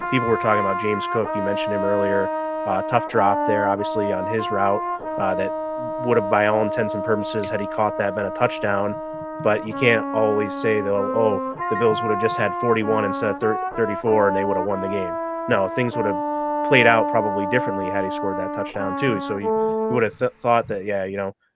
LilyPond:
\new Staff \with { instrumentName = "trombone" } { \time 4/4 \tempo 4 = 96 f'2 dis'2~ | dis'4 d'4 dis'4 f'4 | dis'1~ | dis'2.~ dis'8 cis'8~ |
cis'4. c'4 f'4.~ | f'8 cis'4 fis'8 e'8 d'4 e'8~ | e'4. d'2~ d'8~ | d'2 cis'4 a4 | }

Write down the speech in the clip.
People were talking about James Cook. You mentioned him earlier. Uh, tough drop there, obviously on his route. uh, that would have, by all intents and purposes, had he caught that, been a touchdown. But you can't always say though, oh, the Bills would have just had 41 instead of 30, 34, and they would have won the game. No, things would have played out probably differently had he scored that touchdown too. So you, you would have th- thought that, yeah, you know,